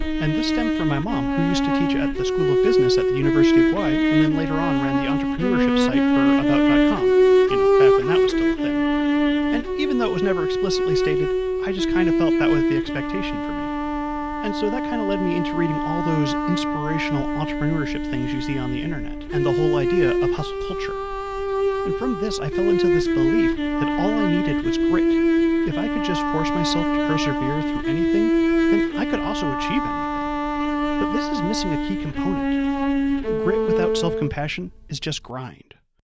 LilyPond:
\new Staff \with { instrumentName = "viola" } { \time 4/4 \tempo 4 = 56 dis'4 cis'4 fis'4 e'8 dis'8 | cis'4 b8 cis'8 d'8 fis'8 g'8 fis'16 e'16 | d'4 fis'2 e'4 | d'1~ |
d'2 f'4 g'4~ | g'4 f'8 e'8 d'4 e'4 | d'2 e'4 d'4~ | d'2 cis'4 a4 | }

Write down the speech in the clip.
And this stemmed from my mom, who used to teach at the School of Business at the University of Hawaii, and then later on ran the entrepreneurship site for About.com, you know, back when that was still a thing. And even though it was never explicitly stated, I just kind of felt that was the expectation for me. And so that kind of led me into reading all those inspirational entrepreneurship things you see on the internet, and the whole idea of hustle culture. And from this, I fell into this belief that all I needed was grit, if I could just force myself to persevere through anything, then I could also achieve anything. But this is missing a key component. Grit without self compassion is just grind.